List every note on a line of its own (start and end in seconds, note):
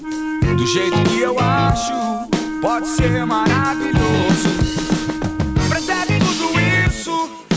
0.00 0.43 D#4
0.43 1.34 F4
1.35 2.26 A#3
2.28 6.81 D#4